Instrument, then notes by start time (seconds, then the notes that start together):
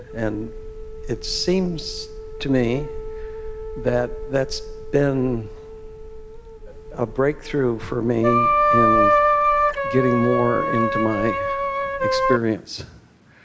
flute
0.00 A4
8.22 D5
9.75 C#5
11.99 C5